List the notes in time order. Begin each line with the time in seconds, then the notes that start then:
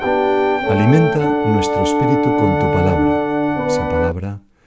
0.00 B3 D4 G4 G5
0.61 A3 C#4 A4
1.19 D4 F#5
2.37 D3
2.95 D4
3.56 B3 B4